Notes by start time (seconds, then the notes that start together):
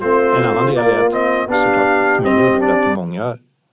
0.00 A3 C4 F4 C5
0.75 A#3 D5
1.10 C4 D#5
1.47 B3 D4 G4 F5
2.23 C4 D#5
2.59 D4 D5